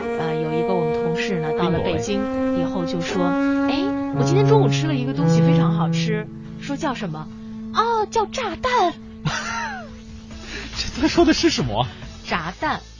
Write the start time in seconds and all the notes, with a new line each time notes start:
0.00 A#3
2.06 C4
3.11 C#4
4.13 C#3
5.17 E3
6.20 A3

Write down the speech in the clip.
呃，有一个我们同事呢到了北京以后就说，哎，我今天中午吃了一个东西非常好吃，说叫什么？哦，叫炸弹。这他说的是什么？炸弹